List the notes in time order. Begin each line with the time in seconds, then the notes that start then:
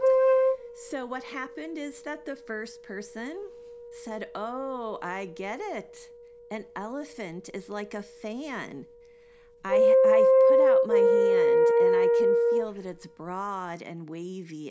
0.00 C5
0.59 A#4
9.69 C5
10.89 A#4